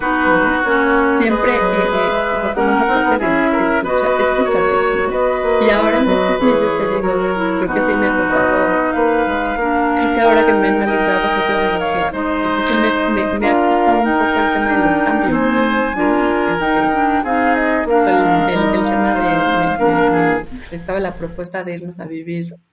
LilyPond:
<<
  \new Staff \with { instrumentName = "flute" } { \time 4/4 \tempo 4 = 94 b'4 cis''4 dis''4 e''4 | fis''4 e''4 dis''4 cis''4 | dis''4 e''8 dis''8 cis''2 | b'4 dis''4 f''2 |
g''2~ g''8 f''8 dis''4~ | dis''4 f''4 g''2 | gis''2 g''4 f''8 dis''8 | f''4 dis''8 f''2~ f''8 | }
  \new Staff \with { instrumentName = "oboe" } { \time 4/4 fis'2 b'2 | ais'4 gis'8 ais'8 b'4 cis''4 | b'2. ais'4 | fis'2 b'4 ais'4~ |
ais'4 dis''4. cis''8 c''4~ | c''4 ais'2. | c''4 ais'2 gis'4 | ais'2 c''4 ais'8 gis'8 | }
  \new Staff \with { instrumentName = "clarinet" } { \time 4/4 dis'4 cis'4 gis'2 | cis'8 dis'8 e'4 fis'2~ | fis'4 e'8 fis'8 gis'4 fis'8 e'8 | dis'2. d'4 |
dis'4 ais'2 dis'4~ | dis'4 f'4 dis'2~ | dis'4 f'4 dis'8 d'8 dis'4 | d'4 dis'2 d'4 | }
  \new Staff \with { instrumentName = "bassoon" } { \time 4/4 b4 ais4 gis8 fis8 gis4 | ais8 c'16 b16 cis'4 b4 ais4 | b8 ais8 gis8 fis8 e4 fis4 | b,4 b4 ais8 gis8 ais4 |
dis4 dis'4 dis4 gis4~ | gis4 d'4 dis'4 d'4 | c'4 d'4 dis'4 c'4 | ais8 gis8 g4 gis4 ais4 | }
>>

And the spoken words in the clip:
¿no? Siempre, eh, eh, o sea, como esa parte de escucha, escúchate, ¿no? Y ahora en estos meses te digo, creo que sí me ha costado, creo que ahora que me he analizado fue cuando dije, creo que sí me, me, ha costado un poco el tema de los cambios, ¿no? Este, el, el, tema de, me, me, estaba la propuesta de irnos a vivir